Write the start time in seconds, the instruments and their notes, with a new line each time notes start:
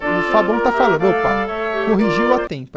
0.00 bassoon D4, clarinet F4, oboe A4, flute D5
0.26 bassoon C4
0.49 bassoon A#3, oboe A#4
0.72 clarinet G4, flute E5
0.99 bassoon A3, clarinet A4, oboe D5, flute F5
1.25 bassoon G3
1.47 bassoon A3, oboe C#5, flute E5
1.72 clarinet G4
1.96 bassoon A#3, clarinet F4, oboe D5, flute D5
2.37 oboe C5